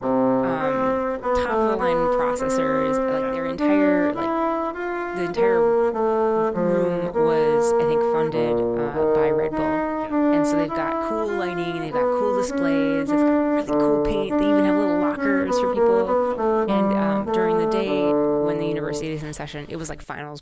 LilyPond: \new Staff \with { instrumentName = "bassoon" } { \time 4/4 \tempo 4 = 101 c4 c'4 b8 a8 b4 | c'2 d'4 e'4 | f'4 ais4 a4 f4 | ais2 ais,4 dis4 |
dis'4 d'4 e'4 f'4 | b4 cis'4 d'4 d4 | d'4. cis'8 b8 ais8 b8 a8 | g4 a4 d2 | }